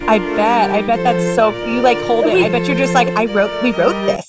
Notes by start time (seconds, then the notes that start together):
0.00 A#3 D4 F4 A#4
0.24 A3
0.45 G3 G4
0.70 D#4
0.92 F3 F4 A4 C5
1.38 A#2 A#4 D5
1.64 C3
1.90 D3
2.06 D#3
2.31 F3 A4 C5
3.25 A#3 A#4 D5
3.50 A3
3.71 G3 G4 D#5